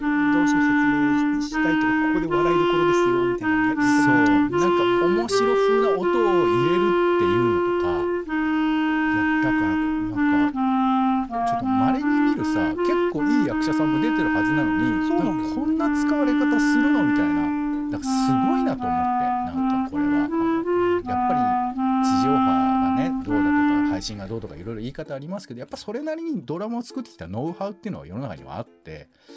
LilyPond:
\new Staff \with { instrumentName = "clarinet" } { \time 4/4 \tempo 4 = 80 d'2 dis'4 f'4~ | f'8 dis'8 d'4 f'4 g'4 | f'2. dis'4~ | dis'4. d'8 c'4 ais8 c'8 |
d'8 dis'8 f'8 d'8 dis'2~ | dis'4 d'2. | c'4 b4 c'8 d'8 e'8 f'8 | b4 c'2 d'4 | }